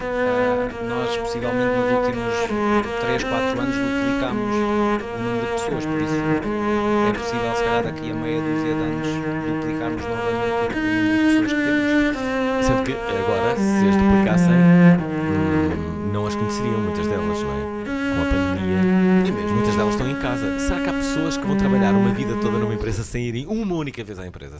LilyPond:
\new Staff \with { instrumentName = "cello" } { \time 4/4 \tempo 4 = 84 b4 ais4 b4 ais8 gis8 | ais8 c'8 cis'4 gis4 ais4 | dis4 gis4 ais4 dis4~ | dis2 ais4 dis'4 |
d'4 c'4 ais4 g4 | f4 dis4 gis2~ | gis4 cis'4 fis4 gis4 | cis'2 g4 gis4 | }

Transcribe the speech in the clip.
ah, nós, possivelmente, nos últimos 3, 4 anos, duplicámos o número de pessoas. Por isso, ah, é possível, se calhar, daqui a meia dúzia de anos, duplicarmos novamente o, o número de pessoas que temos. Sendo que agora, se as duplicassem, hum, não as conheceriam, muitas delas, não é? Com a pandemia, mesmo muitas delas estão em casa. Será que há pessoas que vão trabalhar uma vida toda numa empresa sem irem uma única vez à empresa?